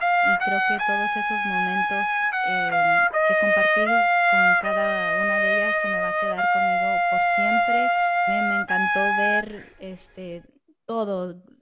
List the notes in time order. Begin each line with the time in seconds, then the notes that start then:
0.00 F5
0.40 F#5
0.78 G#5
2.32 F#5
2.71 F5
3.12 D#5
3.85 F5
4.63 D#5
6.37 F5
8.67 G#5